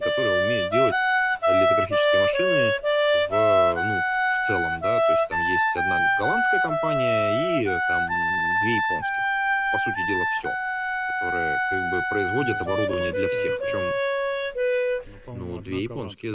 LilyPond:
\new Staff \with { instrumentName = "clarinet" } { \time 4/4 \tempo 4 = 128 d''4. e''8 fis''4 e''4 | d''4 cis''4 d''4 e''4 | fis''2~ fis''16 e''4 a''8.~ | a''16 g''4 fis''4 e''4.~ e''16~ |
e''16 fis''4 a''2 g''8.~ | g''4~ g''16 a''4 fis''4.~ fis''16~ | fis''2. d''8 cis''8 | b'4 cis''2 b'4 | }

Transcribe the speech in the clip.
которые умеют делать литографические машины, в, ну, в целом, да, то есть там есть одна голландская компания и там две японских. По сути дела, все, которые как бы производят Даже оборудование для всех. Причем, ну, ну две японские,